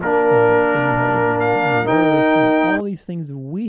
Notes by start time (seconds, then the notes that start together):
0.00 A#3 D4 A#4
1.39 F5
1.83 D#4 G5